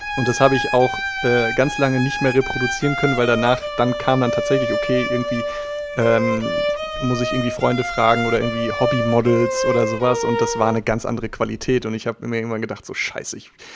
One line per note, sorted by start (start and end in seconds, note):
0.00 0.79 G#5
0.79 1.59 G5
1.60 2.40 G#5
2.40 2.80 G5
2.81 3.20 F5
3.20 3.60 D#5
3.60 5.99 D5
5.99 6.39 C5
6.41 6.76 D5
6.76 7.56 D#5
7.60 8.40 F5
8.40 9.20 D5
9.24 9.99 C5
9.99 10.79 A#4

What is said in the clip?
Und das habe ich auch äh, ganz lange nicht mehr reproduzieren können, weil danach, dann kam dann tatsächlich, okay, irgendwie ähm, muss ich irgendwie Freunde fragen oder irgendwie Hobbymodels oder sowas und das war eine ganz andere Qualität und ich habe mir irgendwann gedacht, so scheiße, ich,